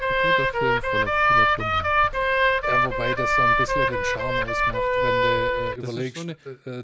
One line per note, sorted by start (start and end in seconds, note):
0.00 0.52 C5
0.53 0.79 A#4
0.82 1.06 C5
1.06 1.58 D5
1.58 1.83 D#5
1.83 2.09 D5
2.13 2.62 C5
2.62 2.88 D5
2.90 3.16 C5
3.16 3.67 D5
3.67 3.91 C5
3.91 4.17 B4
4.18 4.44 C5
4.46 4.72 D5
4.73 5.76 B4